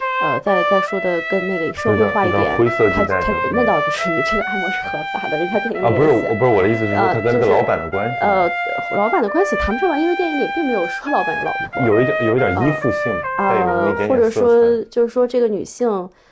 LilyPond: \new Staff \with { instrumentName = "trumpet" } { \time 4/4 \tempo 4 = 136 c''4 d''4 e''2 | d''2 e''4 c''4 | d''4 e''4 fis''4 g''4~ | g''4 e''2.~ |
e''2 f''2~ | f''4 d''4 g''2~ | g''4 gis''4 g''8 f''8 dis''4 | f''8 dis''8 d''4 c''4 ais'4 | }